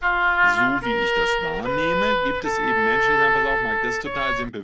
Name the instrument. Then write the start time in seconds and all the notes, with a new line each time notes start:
oboe
0.01 F4
0.81 A#4
1.64 B4
2.43 A4
4.04 C#5